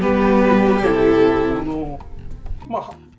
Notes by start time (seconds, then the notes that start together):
0.00 G3 B3 G4 B4
0.81 C3 E4 A4